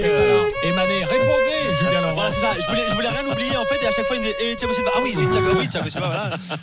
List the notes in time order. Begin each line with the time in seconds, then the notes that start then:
0.01 G#4
0.52 C#5
1.04 C5
1.51 C#5
2.18 C5
2.31 C#5
2.56 D#5
3.07 C#5
4.60 B4
5.15 F#4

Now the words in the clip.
et euh, Salah et Mané, répondez, Julien Laurent. voilà c'est ça. Je voulais je voulais rien oublier en fait et à chaque fois il me disait eh Thiago Silva ah oui c'est Thiago oui Thiago Silva voilà.